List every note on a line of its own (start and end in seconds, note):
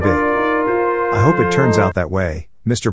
0.00 0.34 D4
0.00 1.61 F4
0.00 1.28 A#4
0.00 0.64 D5
0.35 0.67 D#4
0.66 1.26 F4
0.66 1.92 C5
1.26 1.90 F3
1.26 1.92 A4
1.61 1.92 D#4